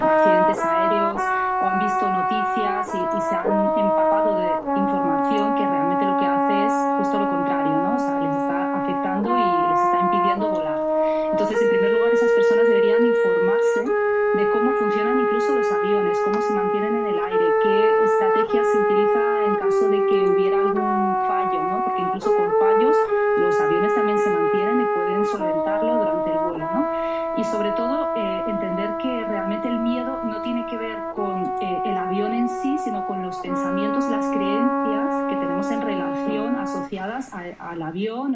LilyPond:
\new Staff \with { instrumentName = "trombone" } { \time 4/4 \tempo 4 = 52 dis'8 e'8 fis'4. e'8 dis'4 | cis'1 | f'4 dis'4 ais'2 | gis'2. a'4 |
gis'4 g'4 fis'4~ fis'16 gis'16 a'8 | gis'2 dis'4 e'4~ | e'2. fis'4~ | fis'4 cis'2. | }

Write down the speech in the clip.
accidentes aéreos, o han visto noticias y, y se han empapado de información que realmente lo que hace es justo lo contrario, ¿no? O sea, les está afectando y les está impidiendo volar. Entonces, en primer lugar, esas personas deberían informarse de cómo funcionan incluso los aviones, cómo se mantienen en el aire, qué estrategia se utiliza en caso de que hubiera algún fallo, ¿no? Porque incluso con fallos los aviones también se mantienen y pueden solventarlo durante el vuelo, ¿no? Y sobre todo eh, entender que realmente el miedo no tiene que ver con eh, el avión en sí, sino con los pensamientos, las creencias que tenemos en relación asociadas al avión